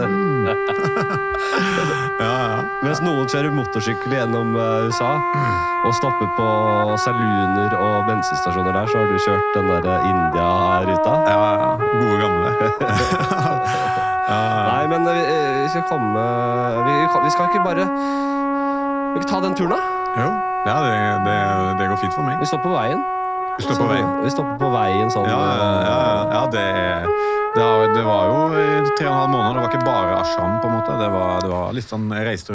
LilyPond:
\new Staff \with { instrumentName = "trombone" } { \time 4/4 \tempo 4 = 61 g'1~ | g'4 f'2 fis'4~ | fis'4 gis'4 fis'8 f'8 dis'4 | gis'4 fis'2.~ |
fis'4 f'4 cis'2 | fis'1 | cis'4 fis'4 dis'4 e'8 gis'8 | a'8 dis'8 gis'8 fis'8 e'2 | }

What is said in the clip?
det? Mm. ja, ja. Mens noen kjører motorsykkel gjennom uh, USA og stopper på saluner og bensinstasjoner der, så har du kjørt den der India-ruta. Ja, ja. Gode gamle. Nei, men vi, vi skal komme vi, vi skal ikke bare Skal vi ikke ta den turen, da? Jo. Ja, det, det, det, går fint for meg. Vi står på veien. Vi stopper på veien. Vi stopper på veien sånn Ja, ja, ja, ja det, det, var jo tre og en halv måned. Det var ikke bare ashram. på en måte. Det var, det var litt sånn, Jeg reiste